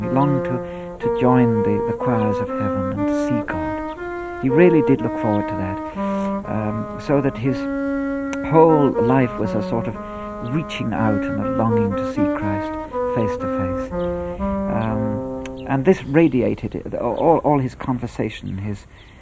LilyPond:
\new Staff \with { instrumentName = "bassoon" } { \time 4/4 \tempo 4 = 121 f2 ais2 | b4 c'4 d'4 dis'4 | f'4 ais4 dis'2 | g4 gis2 cis'4~ |
cis'4. c'8 ais8 gis8 fis4 | gis2 cis'4 c'8 ais8 | c'8 d'8 dis'4 b4 c'4 | f4 g4 c2 | }